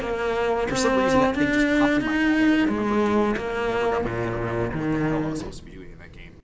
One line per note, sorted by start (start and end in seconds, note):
0.00 0.67 A#3
0.70 1.34 C4
1.34 2.01 D4
2.01 2.68 D#4
2.68 3.35 G#3
3.36 4.04 A#3
4.04 4.71 A#2
4.71 5.39 D#3